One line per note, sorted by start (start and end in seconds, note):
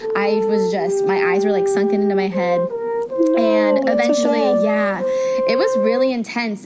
0.00 0.76 A4
0.76 2.30 G4
2.31 2.70 C5
2.70 3.08 A#4
3.08 3.85 C5
3.86 4.98 D5
4.98 6.14 C5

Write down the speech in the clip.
I was just, my eyes were like sunken into my head. and that's so eventually, yeah, it was really intense.